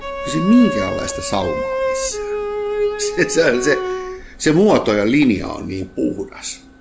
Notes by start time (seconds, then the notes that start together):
0.00 C#5
1.41 C5
2.10 G#4
3.50 F#4